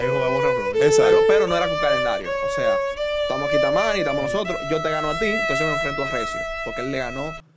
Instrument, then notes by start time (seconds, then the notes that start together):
violin
0.00 B4
0.73 A4
1.47 D5
2.25 C#5
2.96 D5
4.44 E5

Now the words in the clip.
Ahí jugamos round robin. Exacto. Pero, pero no era con calendario. O sea, estamos aquí Tamani, estamos nosotros. Yo te gano a ti, entonces yo me enfrento a Recio. Porque él le ganó